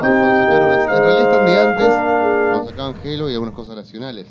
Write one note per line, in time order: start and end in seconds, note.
0.00 0.45 C4
0.00 1.74 D#4
0.00 0.88 G4
0.00 0.87 G5
0.48 0.90 A#3
0.87 1.77 G#3
0.87 1.75 C5
0.87 2.61 F5
1.78 2.67 A#3
1.78 2.66 D4
1.78 2.21 A#4
2.21 2.64 G#4